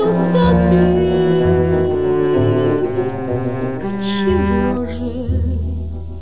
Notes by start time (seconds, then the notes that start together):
0.03 F3
0.95 E3
1.90 D3
2.84 C3
3.82 G3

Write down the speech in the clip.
ты. Отчего же